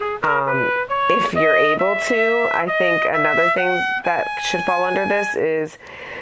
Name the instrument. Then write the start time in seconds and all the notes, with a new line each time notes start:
trumpet
0.00 G#4
0.22 A#4
0.46 B4
0.88 C#5
1.34 D#5
1.78 E5
2.66 D#5
3.12 E5
3.56 F#5
4.03 G#5